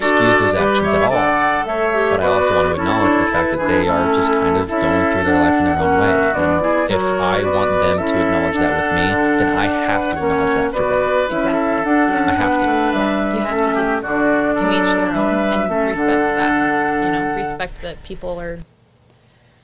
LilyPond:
<<
  \new Staff \with { instrumentName = "flute" } { \time 4/4 \tempo 4 = 109 d''4. e''8 fis''4 e''4 | d''4 cis''4 b'4 a'4~ | a'8 e''4 fis''4. e''8 d''8~ | d''8 cis''4 d''4 e''4 fis''8~ |
fis''2.~ fis''8 d''8~ | d''8 e''4 fis''2 e''8~ | e''4. d''2 e''8~ | e''4 fis''2. | }
  \new Staff \with { instrumentName = "oboe" } { \time 4/4 a'4 b'8 cis''8 d''4 cis''4 | b'4 a'4. gis'8 e'4~ | e'8 a'2 fis'4. | gis'8 ais'4 b'4 a'4.~ |
a'2 b'8 cis''4 b'8~ | b'4 a'4. b'4.~ | b'8 a'8 g'8 fis'4 a'4 b'8~ | b'8 a'2.~ a'8 | }
  \new Staff \with { instrumentName = "clarinet" } { \time 4/4 fis'4 g'4 a'4. g'8 | fis'4 e'4. d'8 cis'4~ | cis'8 e'4 d'4 cis'4 d'8 | e'8 fis'2 e'4 d'8~ |
d'2~ d'8 cis'4 fis'8~ | fis'8 e'4 d'2~ d'8~ | d'8 cis'4 d'2~ d'8~ | d'8 cis'8 d'2. | }
  \new Staff \with { instrumentName = "bassoon" } { \time 4/4 d'4 g4 d4 a4 | b4 cis'8 d'8 e'8 e8 a4~ | a8 cis'4 d'4 ais4 b8~ | b8 fis4 b4 cis'4 d'8~ |
d'8 d4 d'4 ais4 b8~ | b8 cis'4 d'8 cis'8 b8 a8 g8~ | g8 a4 d4 fis4 g8~ | g8 a8 d2. | }
>>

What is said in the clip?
excuse those actions at all but i also want to acknowledge the fact that they are just kind of going through their life in their own way and Yeah. if i want them to acknowledge that with me then i have to acknowledge that for them exactly. Yeah. i have to yeah. You have to just to each their own and respect that. you know, respect that people are.